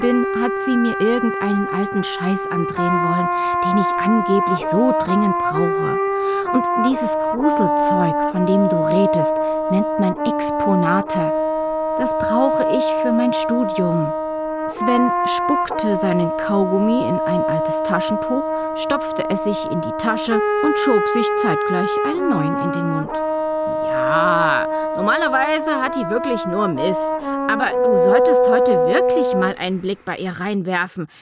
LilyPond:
\new Staff \with { instrumentName = "trombone" } { \time 4/4 \tempo 4 = 65 g'2. f'4~ | f'4 dis'8 f'8 g'4 f'8 dis'8 | d'4 dis'2 d'4 | dis'1 |
f'4 dis'2.~ | dis'2 gis'2 | cis'4 dis'2. | e'4 dis'8 cis'8 b2 | }